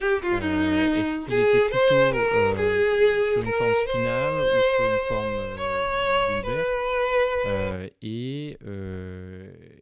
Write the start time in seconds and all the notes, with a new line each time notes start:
0.00 G4
0.22 F4
0.41 D#4
1.29 G#4
1.71 C5
2.12 A#4
2.57 G#4
3.44 A#4
3.86 C5
5.57 C#5
6.43 B4